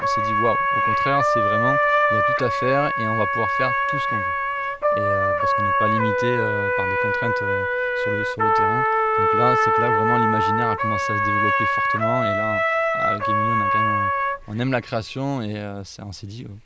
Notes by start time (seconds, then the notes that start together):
0.00 C#5
1.18 D5
2.38 C#5
4.82 D5
5.39 C#5
5.98 B4
8.39 A4
10.78 C#5
11.99 E5
13.19 C#5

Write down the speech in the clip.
On s'est dit, waouh, au contraire, c'est vraiment, il y a tout à faire et on va pouvoir faire tout ce qu'on veut. Et euh, parce qu'on n'est pas limité euh, par des contraintes sur, le, sur le terrain. Donc là, c'est que là vraiment l'imaginaire a commencé à se développer fortement. Et là, avec Émilie, on a quand même, on aime la création et on s'est dit